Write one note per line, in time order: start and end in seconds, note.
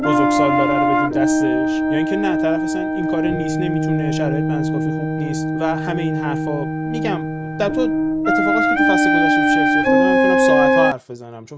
0.00 1.09 D4
0.00 1.11 F4
0.00 9.82 A#4
0.00 1.10 F5
1.10 3.29 D#4
1.10 10.92 D#4
1.10 8.19 G5
3.30 7.66 D#3
7.68 8.75 D#4
8.24 8.75 F5
8.75 9.84 D4
8.75 9.84 G5
9.83 10.92 C4
9.83 10.92 C5
9.83 10.92 G#5